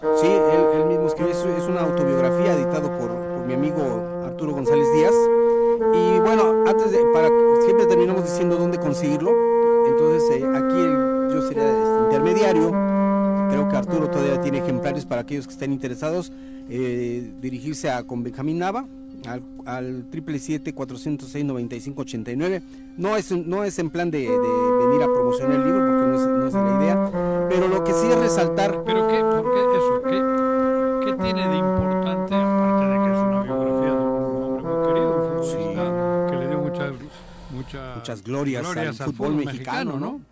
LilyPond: \new Staff \with { instrumentName = "bassoon" } { \time 4/4 \tempo 4 = 52 dis4 f2. | ais4 a4 ais4 f4 | ais4 c'4 a4 g4 | f4 c'2.~ |
c'1~ | c'4 b4 c'4 g8 f8 | e4 a8 b8 c'4 fis4 | g4 c4 e4 f4 | }